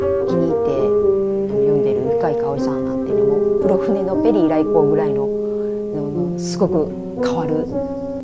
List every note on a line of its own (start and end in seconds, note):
0.00 0.24 C#4
0.27 0.49 C4
0.49 0.74 A#3
0.77 1.02 G#3
1.02 1.50 G3
1.50 2.01 G#3
2.03 2.55 A#3
2.56 3.07 C4
3.08 3.59 G#3
3.60 4.12 C#4
4.14 4.62 D#4
4.62 6.14 G#3
6.14 6.65 F3
6.67 7.16 F#3
7.16 7.68 B3
7.71 8.21 C#4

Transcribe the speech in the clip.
う気に入って読んでる深井香織さんなんていうのも黒船のペリー来航ぐらいの、すごく変わる